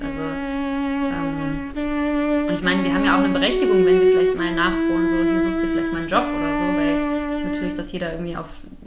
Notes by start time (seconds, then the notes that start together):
0.00 C#4
1.74 D4
2.63 C#4
3.47 F#4
4.37 E4
6.11 D4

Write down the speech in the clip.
Also, ähm, und ich meine, die haben ja auch eine Berechtigung, wenn sie vielleicht mal nachbohren, so hier sucht ihr vielleicht mal einen Job oder so, weil natürlich, dass jeder irgendwie auf,